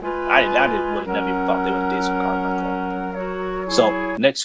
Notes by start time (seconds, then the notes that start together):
0.00 G#3 F4 B4 G#5
1.05 F#3 C#4 A#4 F#5
3.13 F#4 C#5
3.66 E4 G#4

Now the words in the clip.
it. I I did would have never even thought they would have did some card like that. So next